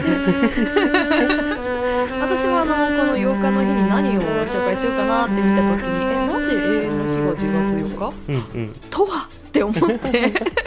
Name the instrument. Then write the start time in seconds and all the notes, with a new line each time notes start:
cello
0.00 C#4
0.53 D4
1.56 B3
2.09 C4
2.66 D4
3.14 G3
4.23 A3
4.47 B3
4.73 C4
5.26 G3
5.80 C4
6.30 D4
6.83 D3
7.37 G3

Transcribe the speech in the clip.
ね 私もあのこの8日の日に何を紹介しようかなって見た時にえなんで永遠の日が10月8日？うんうん。とはって思って。